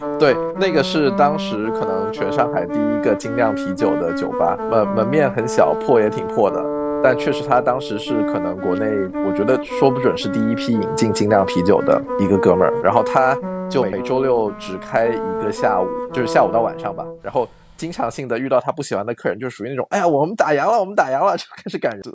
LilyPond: \new Staff \with { instrumentName = "bassoon" } { \time 4/4 \tempo 4 = 112 d8 e8 fis4 g4 a4 | d4 d'4 cis'4 d'8 cis'8 | b8 a8 g4 a2 | d2. d'4 |
cis'4 d'4 b4 cis'4 | a4 b4 cis'8 b8 ais4 | b4 fis4 b,4 gis4 | a4 b4 e2 | }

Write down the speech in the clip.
对，那个是当时可能全上海第一个精酿啤酒的酒吧，门门面很小，破也挺破的，但确实他当时是可能国内，我觉得说不准是第一批引进精酿啤酒的一个哥们儿。然后他就每周六只开一个下午，就是下午到晚上吧。然后经常性的遇到他不喜欢的客人，就属于那种，哎呀，我们打烊了，我们打烊了，就开始赶人。